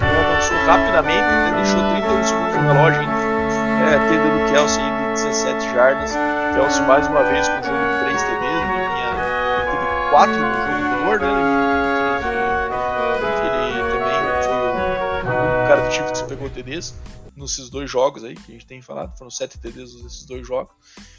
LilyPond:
<<
  \new Staff \with { instrumentName = "clarinet" } { \time 4/4 \tempo 4 = 118 d''4 e''4 fis''4 e''4~ | e''4 fis''4 e''2~ | e''1 | fis''2 g''4 fis''4 |
ais''2 gis''2 | fis''2 f''2 | fis''4 dis''4 e''4 fis''8 e''8 | dis''4 cis''4 b'2 | }
  \new Staff \with { instrumentName = "oboe" } { \time 4/4 a'2 d''4 b'4 | a'1~ | a'1~ | a'2 b'4 cis''4~ |
cis''8 b'8 cis''8 ais'8 dis''4 cis''4~ | cis''4. b'8 cis''2~ | cis''4 b'2 cis''4~ | cis''8 b'4 ais'8 fis'2 | }
  \new Staff \with { instrumentName = "trombone" } { \time 4/4 fis'4 e'4 d'2 | cis'4 d'4 cis'2~ | cis'1 | d'2. cis'4 |
fis'2. f'4 | fis'8 f'8 fis'4 gis'2 | fis'2 gis'4 fis'4~ | fis'2 dis'2 | }
  \new Staff \with { instrumentName = "double bass" } { \time 4/4 d'4 cis'4 b8 a8 g4 | a4 d4 a2~ | a1 | d'4 cis'4 b4 ais4 |
gis4 fis4 b2 | a4 d'4 cis'2 | ais4 b8 ais8 gis4 ais4 | b4 fis4 b,2 | }
>>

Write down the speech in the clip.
Então avançou rapidamente, até deixou 31 segundos no relógio ainda. É, TD do Kelsey aí de 17 jardas. Kelsey mais uma vez com um jogo de 3 TDs, ele vinha. Ele teve 4 no jogo anterior, né, Leminha? Que ele, que ele também foi o, o único cara do Chiefs que pegou TDs nesses dois jogos aí, que a gente tem falado, foram 7 TDs nesses dois jogos.